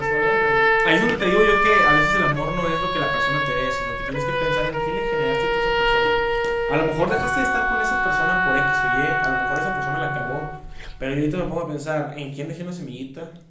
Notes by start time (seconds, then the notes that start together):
0.00 A4
1.19 D5
2.35 C#5
4.13 B4
4.72 A#4
7.09 F#4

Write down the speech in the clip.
la güey. Ahí es donde te digo yo que a veces el amor no es lo que la persona te dé, sino que tienes que pensar en qué le generaste tú a esa persona. A lo mejor dejaste de estar con esa persona por X o Y, a lo mejor esa persona la cagó, pero yo ahorita me pongo a pensar en quién dejé una semillita.